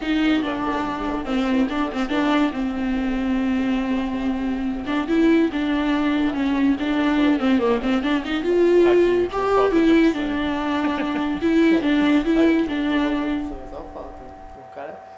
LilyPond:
\new Staff \with { instrumentName = "viola" } { \time 4/4 \tempo 4 = 142 dis'4 d'2 c'4 | d'8 c'8 d'4 c'2~ | c'2.~ c'8 d'8 | e'4 d'2 cis'4 |
d'4. c'8 ais8 c'8 d'8 dis'8 | f'2 g'4 e'4 | d'2. e'4 | d'4 e'4 d'2 | }